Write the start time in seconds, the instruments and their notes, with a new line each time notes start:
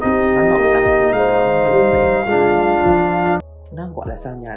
0.00 tuba C4, trombone D#4, horn G4, trumpet D#5
0.57 tuba A#3
1.11 tuba G#3, horn C5, trumpet F5
1.71 tuba G3
2.25 tuba G#3, trombone D4, horn F4
2.84 tuba F3